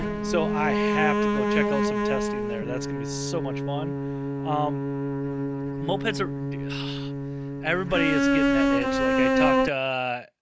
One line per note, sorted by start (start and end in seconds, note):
0.00 2.61 G#3
2.61 7.91 C#3
7.94 8.82 C#4
8.82 9.68 C4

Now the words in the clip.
So I have to go check out some testing there. That's gonna be so much fun. Um, mopeds are everybody is getting that itch. Like I talked to uh,